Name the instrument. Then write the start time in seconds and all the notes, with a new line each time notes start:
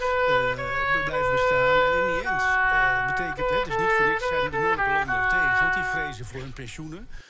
oboe
0.00 B4
0.57 C#5
1.11 B4
2.24 F#4
3.37 B4
3.69 A4
4.21 B4
4.52 A4
4.77 G4
5.06 F#4